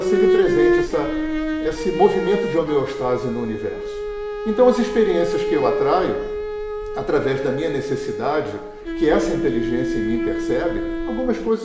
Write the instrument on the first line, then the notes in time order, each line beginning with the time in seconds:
viola
0.00 F#4
0.43 F4
0.91 D#4
1.75 A#4
2.66 G#4
8.84 E4